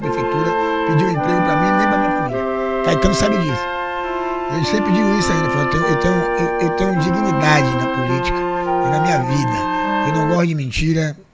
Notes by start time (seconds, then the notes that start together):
0.00 A3 F4 C5 A5
0.56 E4
1.13 B3 D4 D5 G5
2.28 C4 G4 C5 E5
3.46 F4 A5
4.02 E4
4.61 D4 D5
5.18 C4
5.79 A#3 G5
6.92 C4 E4 C5
8.05 F3 F4 A5
8.65 A#4 G5
9.22 D#4 C5 A5
9.83 G3
10.08 A3